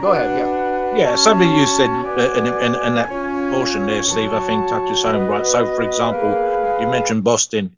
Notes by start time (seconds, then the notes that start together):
0.00 D4 F#4 B4 F#5
1.03 C#4 C#5 A5
2.02 B3 D5 G#5
3.06 C#4 F4 C#5
4.08 F#3 F#4 A5
5.08 B3 B4 D#5
6.10 A#3 G#4 F5
6.62 G#3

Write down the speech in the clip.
Go ahead, yeah. Yeah, something you said uh, in, in, in that portion there, Steve, I think touches home, right? So, for example, you mentioned Bostin.